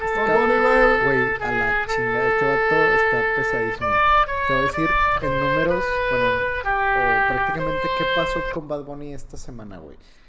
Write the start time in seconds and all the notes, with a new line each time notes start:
0.00 A4
1.39 G#4
1.87 A4
3.80 D5
4.26 C#5
4.72 D5
5.21 C5
5.68 B4
6.64 G4
7.58 C5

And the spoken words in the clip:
Este Bad Bunny, baby. Güey, a la chinga. Este vato está pesadísimo. Te voy a decir Ah, en sí. números, bueno, o prácticamente qué pasó con Bad Bunny esta semana, güey.